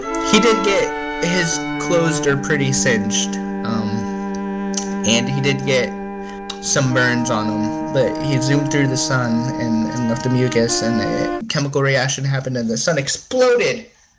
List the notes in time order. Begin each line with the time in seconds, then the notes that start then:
0.00 C#4 E4 A4 E5
0.76 D4 F#5
1.53 D3
2.27 G3 A#4 G5
6.84 D#3 D#4
9.88 D#4
10.64 D4 F4